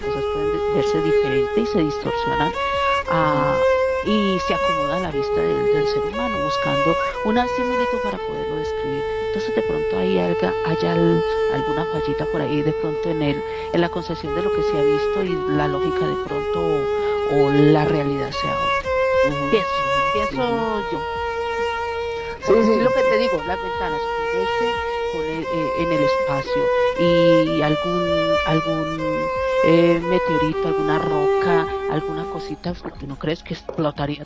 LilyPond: \new Staff \with { instrumentName = "violin" } { \time 4/4 \tempo 4 = 59 gis'2 ais'8 cis''8 c''4 | cis''4 gis'4 cis''4 b'4 | a'1~ | a'2 gis'4 fis'4 |
gis'2 cis''8 c''8 cis''4 | ais'2 c''4 ais'4~ | ais'4 c''4 b'8 c''8 d''4~ | d''8 c''4 b'8 g'2 | }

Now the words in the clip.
cosas pueden de- verse diferente y se distorsionan ah, y se acomoda a la vista del, del ser humano buscando una similitud para poderlo describir. Entonces de pronto hay alga, haya al- alguna fallita por ahí de pronto en el, en la concepción de lo que se ha visto y la lógica de pronto o, o la realidad sea otra. Pienso, pienso yo. Porque sí, lo que te digo, las ventanas con ese, con eh, en el espacio y algún algún eh, meteorito, alguna roca, alguna cosita, ¿tú no crees que explotaría